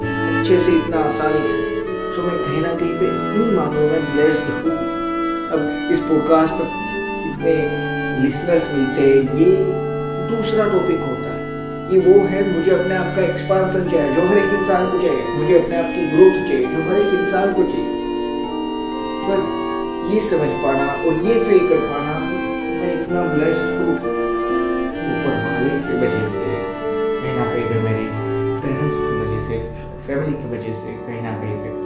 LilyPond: <<
  \new Staff \with { instrumentName = "oboe" } { \time 4/4 \tempo 4 = 65 a'8 b'8 cis''4 dis''4 e''4 | fis''4 e''4 fis''8 e''8 a''4 | g''4 fis''4 e''2~ | e''4 fis''2 a''4 |
ais''4 gis''4 g''4 ais''4~ | ais''2 a''4 g''4~ | g''4 f''4 d''4 g''4 | f''8 e''2~ e''8 d''4 | }
  \new Staff \with { instrumentName = "viola" } { \time 4/4 e'4 a'2 gis'4 | b'4. a'2~ a'8~ | a'1~ | a'2. d''4~ |
d''4 ais'2.~ | ais'8 c''8 cis''8 c''4. d''4 | c''8 ais'8 a'4 f'4 ais'4 | a'8 ais'8 a'4. g'8 fis'4 | }
  \new Staff \with { instrumentName = "viola" } { \time 4/4 cis'8 d'8 e'4 fis'4 b4 | d'4 e'4 d'2 | cis'4 d'4 cis'2~ | cis'4 d'2 fis'4 |
g'8 f'8 dis'8. f'16 g'4 f'4 | g'2~ g'8 f'4 e'16 d'16 | e'4 c'4 ais8 c'8 d'8 cis'8 | d'2 cis'4 a4 | }
  \new Staff \with { instrumentName = "tuba" } { \time 4/4 a,4 a8 gis8 fis4 e4 | b4 cis'4 d'4 fis8 g8 | a4 d4 a2~ | a4 d2 d'4 |
ais4 c'8 d'8 dis'4 d'4 | dis'4 e'4 f'4 ais4 | c'4 f4 ais4 e4 | f8 g8 a4 a,4 d4 | }
>>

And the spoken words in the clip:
अच्छे से, इतना आसानी से। सो मैं कहीं ना कहीं पे इन मामलों में ब्लेस्ड हूँ। अब इस पॉडकास्ट पर कितने लिसनर्स मिलते हैं, ये दूसरा टॉपिक होता है। ये वो है, मुझे अपने आप का एक्सपांसन चाहिए, जो हर एक इंसान को चाहिए। मुझे अपने आप की ग्रोथ चाहिए, जो हर एक इंसान को चाहिए। पर ये समझ पाना और ये फील कर पाना कि मैं इतना ब्लेस्ड हूँ, ऊपर वाले की वजह से, कहीं ना कहीं पे मेरे पेरेंट्स की वजह से फैमिली की वजह से, कहीं ना कहीं पे,